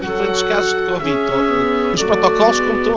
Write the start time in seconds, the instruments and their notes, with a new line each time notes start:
0.00 double bass F#3, viola F#4, clarinet A4, oboe F#5
0.98 double bass C#4, viola C#4, clarinet G#4, oboe E5
1.48 viola B3
1.97 double bass F#3, viola A3, clarinet F#4, oboe D5
2.45 double bass G#3, viola B3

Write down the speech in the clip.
diferentes casos de Covid, estão, os protocolos como estão